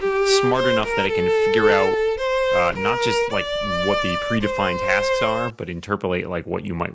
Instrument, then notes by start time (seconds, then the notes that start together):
violin
0.00 G4
0.55 C5
0.83 A#4
1.08 A4
2.17 C5
2.75 A#4
3.30 D5
4.41 C5